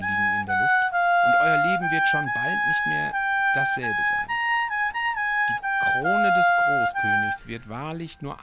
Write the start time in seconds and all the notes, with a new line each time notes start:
0.00 G#5
0.47 F#5
0.91 F5
1.80 G5
2.24 G#5
3.12 G5
3.81 G#5
4.27 A#5
4.69 G#5
4.93 A#5
5.14 G#5
5.62 G5
6.02 F5
6.93 G5